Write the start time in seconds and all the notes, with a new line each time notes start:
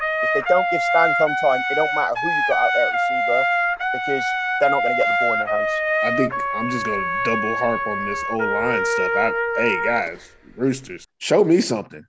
0.00 D#5
0.45 F5
1.26 F#5
2.14 G#5
2.51 F#5
2.92 F5
3.79 F#5
4.61 F5
5.46 D#5
6.30 C#5
8.39 A#4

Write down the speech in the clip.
If they don't give Stancomb time, it don't matter who you got out there at receiver because they're not going to get the ball in their hands. I think I'm just gonna double harp on this old line stuff. I hey guys, Roosters, show me something.